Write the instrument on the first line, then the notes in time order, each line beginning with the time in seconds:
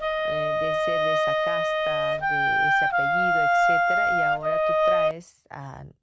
clarinet
0.00 D#5
2.20 G5
2.91 F5
4.41 D#5